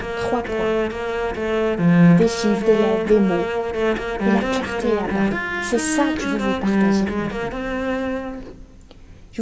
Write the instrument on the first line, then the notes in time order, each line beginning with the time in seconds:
cello
0.00 A#3
0.47 A3
0.90 A#3
1.35 A3
1.78 F3
2.22 A#3
2.61 A3
3.10 A#3
3.74 A3
3.97 A#3
4.19 G3
4.41 C4
4.64 A#3
4.82 G#3
5.10 G3
5.31 F4
5.74 D#4
6.19 C#4
6.39 C4
6.62 G3
7.08 G#3
7.30 A#3
7.51 C4